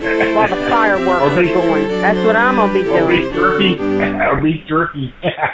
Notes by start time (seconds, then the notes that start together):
0.00 A3 E4 A4 C5
0.45 B3 D4 G4 D5
0.93 C4 E5
1.19 B3 D4
1.41 A3 E4 A4 C5
1.68 G3
1.88 F#3 D4 D5
2.13 C5
2.35 G3 G4 B4
2.83 C3 E4 A4
3.09 B4
3.22 C5
3.29 D3 D4 F#4 A4
3.55 C4
3.76 G2 B3 D4 G4